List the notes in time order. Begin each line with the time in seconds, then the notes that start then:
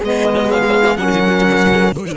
0.00 G#3 B3 G#4 D#5
0.51 F5
0.96 F#3 C#4 A#4 F#5